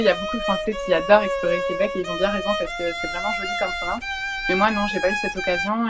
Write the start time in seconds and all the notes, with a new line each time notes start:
0.00 D#5
0.71 C#5
2.03 D#5
2.66 F5
4.00 G5
4.68 G#5
5.36 G5